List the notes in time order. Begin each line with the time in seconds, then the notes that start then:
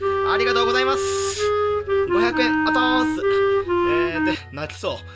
0.00 G4
1.36 G#4
1.86 G4
2.07 F4
2.30 D#4
3.19 G4
3.65 F4
4.11 D#4